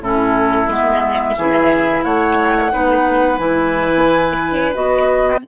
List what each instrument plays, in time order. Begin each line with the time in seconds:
0.00 bassoon A2, clarinet C#4, oboe E4, flute A4
0.67 bassoon G#3, clarinet B3, flute E5
1.36 bassoon E3, clarinet E4, oboe G#4
2.03 bassoon A3, oboe C#5, flute F#5
2.70 bassoon B3, clarinet D#4, oboe B4
3.37 bassoon E3, clarinet E4, flute G#5
4.74 bassoon B3, clarinet F#4, flute D#5